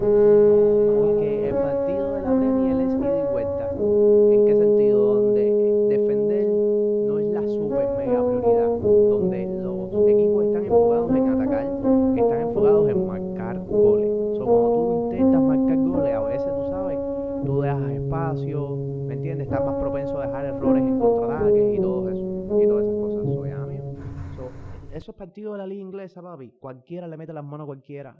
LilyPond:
\new Staff \with { instrumentName = "tuba" } { \time 4/4 \tempo 4 = 80 gis2 cis'4 c'4 | cis'4 gis2.~ | gis2~ gis16 cis'8 b8 ais8 gis16~ | gis16 fis4 gis4 ais8 c'8 cis'8 c'16~ |
c'16 ais8 gis8 fis4 gis4 ais8.~ | ais16 c'4 cis'2 cis8.~ | cis2 cis'4. c'8 | ais8 gis8 fis4 gis4 cis4 | }